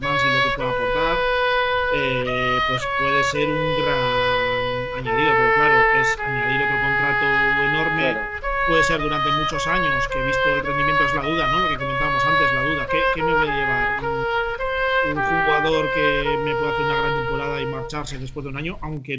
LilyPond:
\new Staff \with { instrumentName = "oboe" } { \time 4/4 \tempo 4 = 107 cis''4 b'2. | dis''4 cis''4 b'2~ | b'4 a'2 gis'4~ | gis'2. cis''4 |
dis''4 cis''4 c''4 cis''4 | dis''4 cis''2 c''8 ais'8 | gis'4 ais'4 c''4 g'4 | c''4 ais'2. | }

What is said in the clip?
Mansi lo que puede aportar, eh, pues puede ser un gran añadido, pero claro, es añadir otro contrato enorme. Claro puede ser durante muchos años, que he visto el rendimiento es la duda, ¿no? Lo que comentábamos antes, la duda. ¿Qué, me voy a llevar? Un, jugador que me pueda hacer una gran temporada y marcharse después de un año, aunque